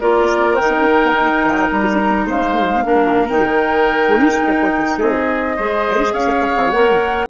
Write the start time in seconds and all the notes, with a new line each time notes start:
0.00 A#3 F4 A#4 D5
0.55 D#3 D#4 G5
1.13 D#4
1.71 G3 A#5
2.26 G#3 C5 F5
2.83 A#3 D4 A#4
3.29 D#3 D#4 G5
4.41 D#4
4.99 C4 G#4 D#5
5.56 G#3 G#4 C5
6.12 C#4 C#5 F5
6.56 C4
6.70 A#3 A#4 F#5